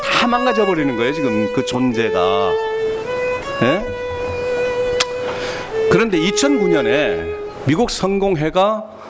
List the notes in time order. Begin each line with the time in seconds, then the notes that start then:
0.00 C#5
0.76 B4
1.91 A4
3.03 B4
3.43 C#5
3.80 B4
5.69 A4
6.11 G#4